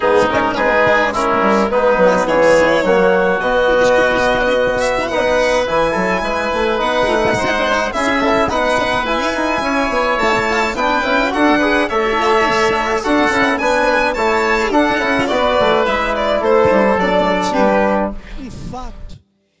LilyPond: <<
  \new Staff \with { instrumentName = "violin" } { \time 4/4 \tempo 4 = 106 gis'8 ais'8 b'4 ais'4 b'4 | cis''2 dis''2~ | dis''8 e''8 fis''4 gis''2 | fis''2 e''4 fis''4 |
gis''2 a''4 g''4 | fis''4 e''2 fis''4 | gis''4 a''4 fis''4 d''4 | e''8 d''8 c''4 d''4 b'4 | }
  \new Staff \with { instrumentName = "oboe" } { \time 4/4 dis'4 gis'4 e'4 dis'4 | gis'4 fis'2.~ | fis'4 b'4. a'8 b'4~ | b'4 c''4 gis'8 e'8 b'4~ |
b'4 cis''2 b'4 | a'8 b'8 cis''2 a'4 | b'4 cis''4 a'4 b'4~ | b'4 a'2 g'4 | }
  \new Staff \with { instrumentName = "trombone" } { \time 4/4 b8 cis'8 dis'4 cis'4 b4~ | b4 ais4 b2~ | b4 dis'4 e'2 | dis'2 e'8 a'8 dis'4 |
e'2. d'8 e'8 | fis'8 gis'8 a'2 fis'8 e'8 | d'4 e'4 d'8 e'8 fis'4 | e'2 d'2 | }
  \new Staff \with { instrumentName = "bassoon" } { \time 4/4 gis,4 gis4. g8 gis8 fis8 | e4 fis4 b,2~ | b,4 b4 e8 fis8 gis8 a8 | b8 a8 gis4 cis'4 b4 |
e'8 dis'8 cis'8 b8 a4 b8 cis'8 | d'4 a2 d'8 cis'8 | b4 a4 d'8 cis'8 b8 a8 | gis4 a8 g8 fis4 g4 | }
>>